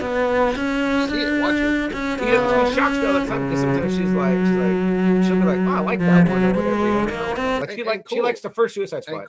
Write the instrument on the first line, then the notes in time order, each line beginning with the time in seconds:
cello
0.00 B3
0.55 C#4
1.08 D4
1.92 C#4
2.18 B3
2.72 C#4
3.28 C#3
3.81 F#3
5.99 F3
6.27 F#3
6.54 G#3
7.09 A#3
7.36 C4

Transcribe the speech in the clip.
know, sh- see it, watch it. You know, Uh, she shocks me all the time because sometimes she's like, she's like, she'll be like, "Oh, I like that one" or whatever. You know what I mean? I'm like, oh, like she And- like and she likes the first Suicide And Squad.